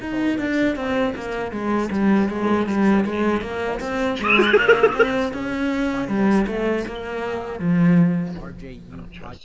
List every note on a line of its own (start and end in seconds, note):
0.00 0.38 D#4
0.38 0.75 D4
0.75 1.13 C4
1.15 1.51 A#3
1.51 1.89 G#3
1.91 2.28 G3
2.28 2.66 G#3
2.66 3.04 G3
3.04 3.41 G#3
3.41 3.79 A#3
3.80 4.18 C4
4.19 4.54 G#3
4.54 4.92 A#3
4.94 5.32 C4
5.33 6.08 C#4
6.08 6.46 G3
6.47 6.85 A3
6.86 7.59 A#3
7.59 8.35 F3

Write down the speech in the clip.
can follow Rex at R E X T E S T A R O S S A can't hear you. on all social medias. and you can also find us at uh, RJU don't trust